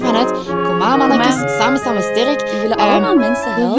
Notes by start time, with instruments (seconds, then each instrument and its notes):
0.00 tuba F#3, trombone C4, horn D#4, trumpet G#4
0.45 tuba F3, trombone C#4, horn G#4, trumpet C#5
0.90 tuba D#3, trombone F#4, horn A#4, trumpet D#5
1.14 horn C5
1.35 tuba C#3, trombone G#4, horn C#5, trumpet F5
1.81 tuba G#3, horn C5, trumpet D#5
2.72 tuba E4, horn C#5, trumpet C#5
2.94 tuba D#4, trombone F#4
3.16 tuba C#4, trombone E4, trumpet G#5
3.42 trumpet A5